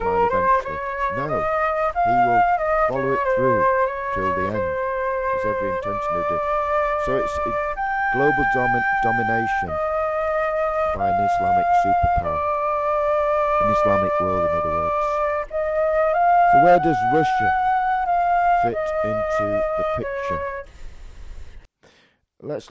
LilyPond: \new Staff \with { instrumentName = "flute" } { \time 4/4 \tempo 4 = 93 ais'8 c''8 cis''4 dis''4 f''4 | dis''8 cis''8 c''4 cis''4 c''4~ | c''4 d''2. | g''2. dis''4~ |
dis''4 f''2 d''4~ | d''1 | dis''4 f''4 fis''2 | f''4 dis''2 cis''4 | }